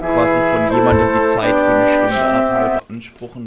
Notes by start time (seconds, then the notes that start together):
0.00 E3 E4 G#4 E5
0.69 A3 A4 C5
1.40 B3 D4 G4 D5
2.08 C4 E5
2.46 B3